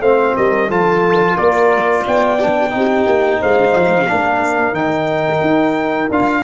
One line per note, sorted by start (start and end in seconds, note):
0.00 0.34 A3
0.00 0.70 C4
0.00 0.35 C5
0.00 0.35 F5
0.36 0.69 G3
0.36 0.68 A#4
0.36 0.70 D#5
0.68 1.37 F3
0.68 2.38 F4
0.68 1.34 A4
0.68 1.37 A5
1.34 2.05 A#3
1.34 2.02 A#4
1.34 2.04 D5
2.04 2.74 B3
2.04 2.72 D5
2.04 3.42 G5
2.41 2.70 D4
2.70 3.06 C4
2.70 4.05 D#4
2.70 3.39 G4
3.06 3.40 A#3
3.39 3.74 G#3
3.39 4.07 C5
3.39 4.74 F5
3.74 4.08 F3
4.07 4.72 A#3
4.07 4.74 D4
4.07 6.42 A#4
4.72 5.39 D#3
4.72 6.09 D#4
4.72 6.09 G5
5.41 6.08 D#4
6.10 6.42 D4
6.10 6.42 F4
6.10 6.42 F5